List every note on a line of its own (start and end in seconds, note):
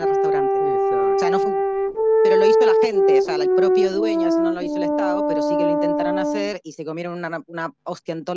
0.00 1.94 G4
1.94 2.91 A4
2.91 3.24 G4
3.25 3.91 F#4
3.91 4.57 E4
4.59 6.54 D4